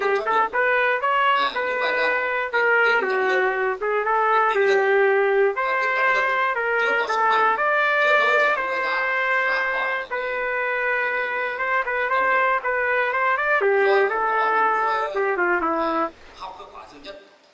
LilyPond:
\new Staff \with { instrumentName = "trumpet" } { \time 4/4 \tempo 4 = 119 g'8 a'8 b'4 cis''4 b'4~ | b'4 ais'4 fis'4. gis'8 | a'4 g'2 c''4~ | c''4 ais'4 a'4 d''4~ |
d''4 c''2. | b'2. c''8 b'8 | c''4 b'4 c''8 d''8 g'4 | a'2 g'8 f'8 e'4 | }